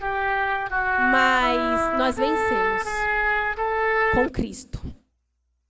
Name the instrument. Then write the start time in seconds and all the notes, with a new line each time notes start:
oboe
0.00 G4
0.70 F#4
1.41 E4
2.17 A4
2.85 G#4
3.56 A4